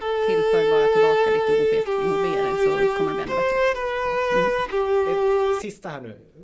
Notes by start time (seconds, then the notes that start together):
0.00 A4
1.85 G4
3.28 C5
3.74 B4
4.70 G4